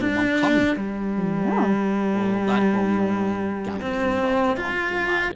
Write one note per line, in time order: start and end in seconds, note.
0.00 0.76 D4
0.76 3.80 G3
3.80 4.56 C4
4.56 5.32 F4